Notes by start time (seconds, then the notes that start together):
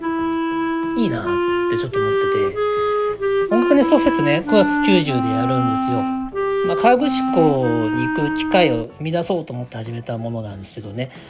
0.01 E4
1.22 F4
1.91 G4
2.52 G#4
3.18 G4
3.48 F4
3.78 E4
4.43 D4
5.04 C4
6.32 G4
6.96 C4
7.58 D#4